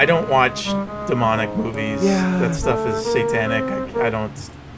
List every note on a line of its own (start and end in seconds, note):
0.00 0.64 G#3
0.64 0.86 G3
0.86 1.29 G#3
1.29 1.72 G#2
1.72 2.58 C#3
2.61 3.03 A3
3.03 3.43 A#3
3.43 3.87 C4
3.93 4.11 A#3